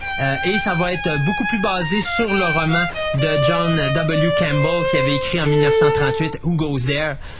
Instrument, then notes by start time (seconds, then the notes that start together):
violin
0.00 G5
0.92 G#5
1.80 A#5
2.04 F5
2.27 G5
2.68 F5
2.94 D#5
3.18 D5
3.63 D#5
4.10 D5
4.49 C5
5.44 A4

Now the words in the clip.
Euh, et ça va être beaucoup plus basé sur le roman de John W. Campbell qui avait écrit en 1938 Who Goes There.